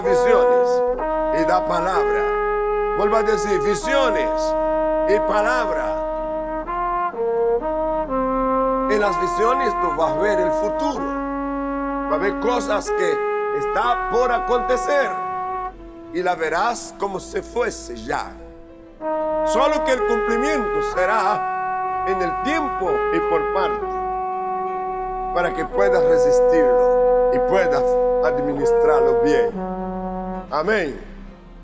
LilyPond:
\new Staff \with { instrumentName = "trombone" } { \time 4/4 \tempo 4 = 63 b4 dis'4 gis'2 | dis'2. f'8 ais8 | dis'8 c'4 f'4 dis'4 cis'8~ | cis'4. gis'4 fis'4.~ |
fis'8 e'2.~ e'8 | dis'4 gis'4 fis'2 | gis'4 fis'2 b4~ | b2 ais4 fis4 | }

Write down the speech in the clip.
visiones y da palabra. Vuelva a decir visiones y palabra. En las visiones tú vas a ver el futuro. Va a ver cosas que está por acontecer y la verás como si fuese ya. Solo que el cumplimiento será en el tiempo y por parte para que puedas resistirlo y puedas administrarlo bien. Amén.